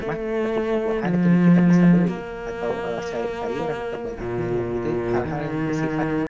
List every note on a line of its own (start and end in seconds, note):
0.00 1.03 A3
1.03 2.07 F3
2.07 4.18 A#3
4.19 5.24 A#2
5.24 6.27 D#3